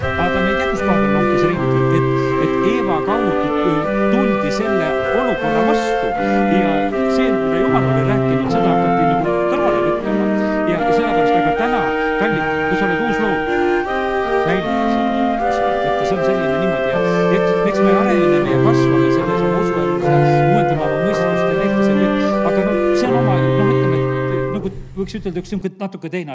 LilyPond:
<<
  \new Staff \with { instrumentName = "flute" } { \time 4/4 \tempo 4 = 78 e''4 d''4 c''2 | d''2 e''4 f''4~ | f''4 e''2 f''4 | d''4 dis''4 f''4 g''4~ |
g''2. f''4~ | f''4 e''4 d''2 | c''2 f''4 dis''4 | d''2 c''2 | }
  \new Staff \with { instrumentName = "clarinet" } { \time 4/4 c''4 b'4 g'2~ | g'8 a'8 b'4 c''2 | b'4 g'2 a'4 | f'4 dis'4 ais'2~ |
ais'2 dis''2 | d''4 c''2 b'4 | g'4 a'4 b'4 c''4~ | c''4 b'4 g'2 | }
  \new Staff \with { instrumentName = "viola" } { \time 4/4 g'4. f'8 e'2 | d'4 g'2 a'4 | d'4 c'2. | ais2 d'4 dis'4~ |
dis'4. f'8 g'4 c'4 | g'2 a'4 g'8 f'8 | e'4 f'2 g'4~ | g'8 d'8 g'8 f'8 dis'2 | }
  \new Staff \with { instrumentName = "double bass" } { \time 4/4 c'4 g4 c4 c'4 | b4 g4 c'8 b8 a4 | g4 c'4 c4 f4 | ais8 gis8 g4 ais4 dis'4 |
dis4 dis'8 d'8 c'8 ais8 a4 | b4 c'4 f4 g4 | c4 f4 d4 dis8 f8 | g2 c2 | }
>>